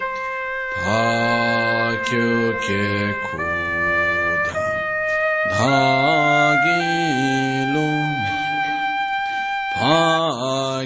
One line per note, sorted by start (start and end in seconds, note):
0.00 3.38 C5
3.38 4.51 D5
4.53 5.66 D#5
5.66 6.79 F5
6.79 10.19 G5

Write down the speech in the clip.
pakyuke kudan dagilo pa